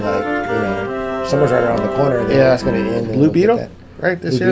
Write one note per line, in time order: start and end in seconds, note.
0.00 0.21 A3
0.00 0.22 C4
0.00 0.45 A4
0.00 0.89 F5
0.22 0.45 D4
0.22 0.43 F4
0.45 0.65 A#3
0.45 0.66 D4
0.45 1.30 G4
0.65 0.86 G3
0.65 0.85 A#3
0.85 2.14 C4
0.85 1.07 C4
0.85 1.32 E5
1.07 1.27 C3
1.27 1.69 F3
1.27 1.72 A4
1.27 1.74 F5
1.71 1.92 G3
1.71 2.36 G4
1.71 2.13 E5
1.94 2.16 F3
2.13 2.38 G3
2.13 2.59 B3
2.13 2.56 D5
2.38 2.59 F2
2.38 2.58 F4
2.58 3.02 C3
2.58 3.03 G3
2.58 3.00 E4
2.58 3.03 C5